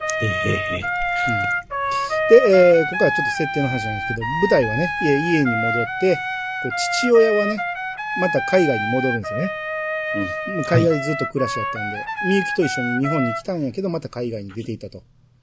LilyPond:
\new Staff \with { instrumentName = "trumpet" } { \time 4/4 \tempo 4 = 143 dis''2 f''2 | cis''4 dis''4 f''8 fis''8 gis''4 | g''2 ais''4 gis''4~ | gis''4 f''4 fis''2 |
f''4 dis''4 f''8 fis''8 gis''4 | g''2 dis''2~ | dis''2 e''4 cis''4 | fis''8 gis''16 a''16 gis''4 fis''4 e''4 | }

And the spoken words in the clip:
えええうん。で、えーここからちょっと設定の話なんですけど、舞台はね、家家に戻って、こう父親はね、また海外に戻るんですよね。うん。もう海外でずっと暮らしやったんで、みゆきと一緒に日本に来たんやけど、また海外に出ていたと。